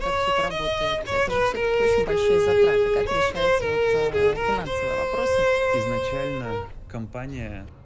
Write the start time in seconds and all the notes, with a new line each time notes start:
0.00 C#5
0.50 D#5
1.06 C#5
1.28 B4
1.55 A#4
2.07 G#4
3.06 C#5
3.35 C5
3.60 A#4
4.12 G#4
4.35 A#4
4.65 C5
6.42 A#4